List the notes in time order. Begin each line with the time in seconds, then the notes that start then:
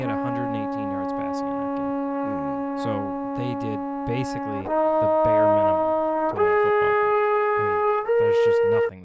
0.00 C#4
4.66 D#4
6.36 G#4
8.05 A#4